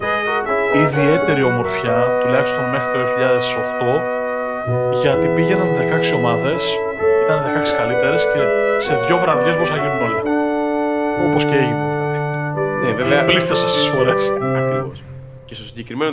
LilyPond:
<<
  \new Staff \with { instrumentName = "trumpet" } { \time 4/4 \tempo 4 = 129 dis''4 e''4 fis''4. e''8 | dis''1~ | dis''2. e''4~ | e''1 |
fis''2 e''4 fis''4 | d''4 e''4 fis''2~ | fis''2. d''4 | e''4 d''2 e''4 | }
  \new Staff \with { instrumentName = "horn" } { \time 4/4 b'8 ais'8 gis'4 cis''4 b'8 ais'8 | b'1~ | b'2 fis'4 gis'4~ | gis'2 a'4 cis''4 |
d''2. cis''4 | b'4 a'2.~ | a'2. b'4 | c''2 b'4 c''4 | }
  \new Staff \with { instrumentName = "trombone" } { \time 4/4 gis'8 fis'8 e'8 dis'8 cis'4 fis'4~ | fis'1~ | fis'2 b2~ | b2 e'4 a'4~ |
a'4 b'2 fis'4~ | fis'8 g'8 fis'8 e'8 d'2~ | d'1 | g'4 a'4 g'2 | }
  \new Staff \with { instrumentName = "tuba" } { \time 4/4 gis4 cis'8 b8 ais8 gis8 fis4 | b1~ | b2 b,4 e4~ | e2 cis'4 a4 |
d'8 cis'8 b8 a8 gis4 ais4 | b4 cis'4 d'2 | d2. g8 fis8 | e4 f8 d8 g4 c4 | }
>>